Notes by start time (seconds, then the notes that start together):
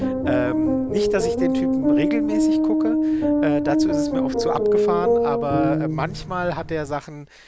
0.00 C4
0.24 D4
0.46 D#4
0.66 C4
0.89 G#3
1.17 A#3
1.36 C4
1.82 D4
2.28 D#4
3.21 D4
3.64 D#4
3.88 D4
4.10 C4
4.34 A#3
4.57 G#3
5.02 A#3
5.49 D#3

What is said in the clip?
Ähm, nicht, dass ich den Typen regelmäßig gucke, äh, dazu ist es mir oft zu abgefahren, aber äh, manchmal hat er Sachen,